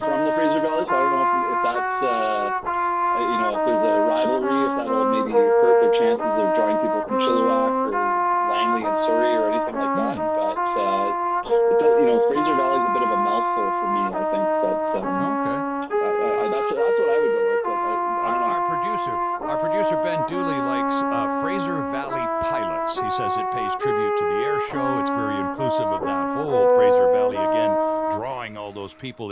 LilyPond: \new Staff \with { instrumentName = "trombone" } { \time 4/4 \tempo 4 = 68 dis'4 f'4 fis'4 f'4 | dis'4 cis'8 c'8 ais4 dis'4 | c'4 f'4 dis'4 cis'8 dis'8 | f'4 ais4 f'2 |
dis'4 cis'4 gis'4 ais'4 | f'2 dis'4 cis'4~ | cis'4 e'4 fis'4 gis'4 | cis'4 dis'8 cis'8 b4 dis'4 | }